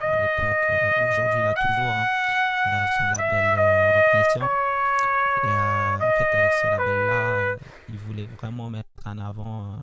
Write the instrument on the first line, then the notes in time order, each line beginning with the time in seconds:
trumpet
0.00 D#5
1.55 F#5
3.17 E5
3.56 D#5
4.40 C#5
5.99 D#5
6.78 B4